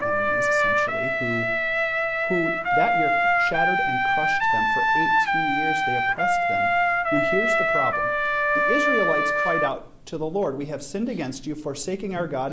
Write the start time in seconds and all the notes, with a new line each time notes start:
0.00 D5
0.87 E5
2.64 F5
3.53 G5
4.40 A5
5.26 G5
6.18 F5
7.04 E5
7.92 D5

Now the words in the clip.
enemies, essentially, who who that year shattered and crushed them. For 18 years they oppressed them. Now here's the problem. The Israelites cried out to the Lord, We have sinned against you, forsaking our God